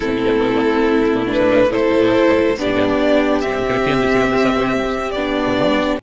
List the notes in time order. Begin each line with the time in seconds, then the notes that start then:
0.00 A3 C4 E4 A4
1.26 D4 B4
1.70 E4 A4 C5
2.57 B3 D4 G4 D5
3.41 C4 E5
5.11 B3 D4 D5